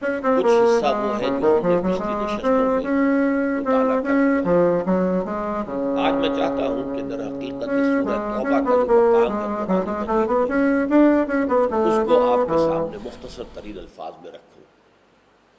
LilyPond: \new Staff \with { instrumentName = "bassoon" } { \time 4/4 \tempo 4 = 149 cis'8 c'8 ais4 gis4 cis8 dis8 | f8 fis8 gis4 c'4 cis'4~ | cis'4 c'4 cis'4 f4 | fis4 gis4 cis2~ |
cis2. cis'4 | gis4 cis'8 b8 ais4 gis4 | fis8 gis8 a8 b8 cis'4 d'4 | cis'8 b8 a4 b4 e4 | }